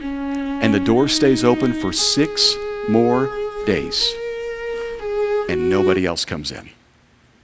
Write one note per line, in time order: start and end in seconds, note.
0.00 0.95 C#4
0.95 1.95 D#4
1.97 3.97 G#4
3.99 4.99 A#4
4.99 5.47 G#4
5.47 5.97 F#4